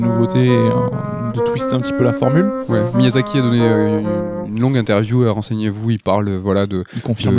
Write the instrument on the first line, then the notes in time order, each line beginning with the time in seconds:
bassoon
0.00 F#3
0.45 B3
0.89 G#3
1.35 A#3
1.57 C4
1.78 C#4
2.20 C4
2.68 F3
2.92 G3
3.10 G#3
3.57 D#3
4.02 F3